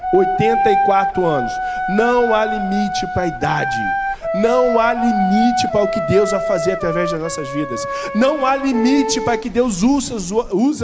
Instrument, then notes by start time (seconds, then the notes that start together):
flute
0.00 F#5
0.38 G5
1.12 F#5
3.39 G5
4.20 E5
4.94 F#5
5.69 E5
6.79 D5
7.22 C#5
8.71 A4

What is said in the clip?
84 anos. Não há limite para a idade. Não há limite para o que Deus vai fazer através das nossas vidas. Não há limite para que Deus use,